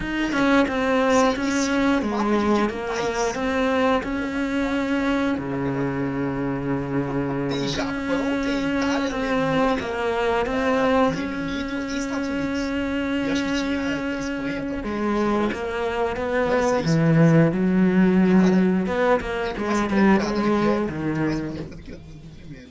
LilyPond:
\new Staff \with { instrumentName = "cello" } { \time 4/4 \tempo 4 = 89 dis'8 cis'8 c'4 cis'4 gis4 | ais4 c'4 cis'2 | cis2.~ cis8 cis'8~ | cis'4. c'4 ais4 c'8~ |
c'8 cis'2.~ cis'8~ | cis'2 gis4 ais4 | b4 e4 fis2 | b8 ais8 gis8 g8 gis4 dis4 | }